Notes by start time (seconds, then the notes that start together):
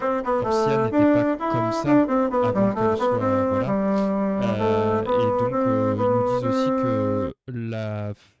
0.00 C4
0.24 B3
0.43 A3
0.91 D4
1.39 E4
1.85 D4
2.07 C4
2.30 B3
2.54 G3
2.74 A3
2.98 B3
3.19 C4
3.65 G3
4.58 A3
5.04 B3
5.50 C4
5.96 B3
6.41 C4